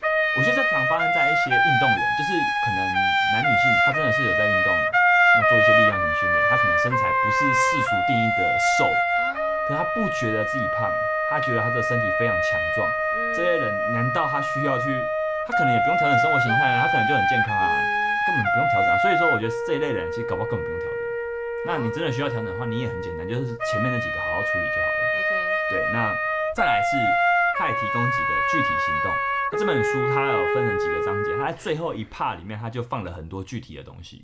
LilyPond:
\new Staff \with { instrumentName = "trumpet" } { \time 4/4 \tempo 4 = 61 dis''4 f''8 g''8 gis''4 g''8 f''8 | dis''4 f''8 dis''8 d''4 c''4 | f''4. dis''2~ dis''8~ | dis''2.~ dis''8. f''16~ |
f''8. g''4 gis''4 f''4 ais'16~ | ais'1 | dis''2. f''4 | cis''2 gis'2 | }